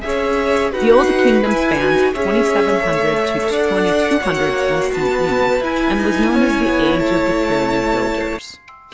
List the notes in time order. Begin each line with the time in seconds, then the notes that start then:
0.00 C#4 G#4 E5
0.06 C#5
0.72 D#4 F#4 B4 F#5
1.41 E4 G#5
1.78 D#4 F#4
2.13 C#4 G#4 C#5 E5
2.80 A3 A4
3.49 D4 D5 F#5
4.21 A#3 F#4 C#5
4.92 B3 B4 A5
5.59 E4 G#5
5.96 D#4
6.31 C#4 C#5
6.65 B3
6.99 A3 A5